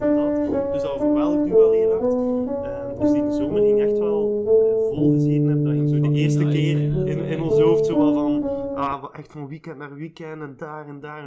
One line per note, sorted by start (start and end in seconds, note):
0.00 0.50 D4
0.52 0.99 C#4
0.99 1.49 D4
1.50 1.99 A3
1.99 2.46 B3
2.46 2.95 C#4
3.00 3.49 D4
3.50 4.45 G#3
4.45 4.95 A3
4.96 6.93 D3
6.93 7.42 F#3
7.48 7.92 A3
7.92 8.41 D4
8.41 8.91 C#4